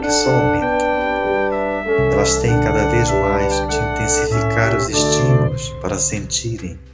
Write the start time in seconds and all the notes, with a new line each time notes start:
0.00 D4 A4 F#5
0.60 B3 B4 G5
1.25 G3
1.51 E5
1.84 A3 C#4 A4
2.46 D3 D4 F#5
3.07 G3 B4 E5
3.39 F#5
3.50 G5
3.68 A3 A4 F#5
4.29 A2 C#4 E5
4.60 G4
4.89 D3 A3 F#4 D5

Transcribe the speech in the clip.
que só aumenta elas têm cada vez mais de intensificar os estímulos para sentirem